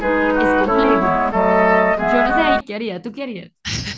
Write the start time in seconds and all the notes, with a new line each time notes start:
0.00 G#3 D#4 G#4 B4
0.35 F#4
0.65 A3 C#4 E4 C#5
0.99 G#3 B3
1.31 F#3 A3 A4 D#5
1.95 G#3 B3 G#4 E5
2.27 F#4 D#5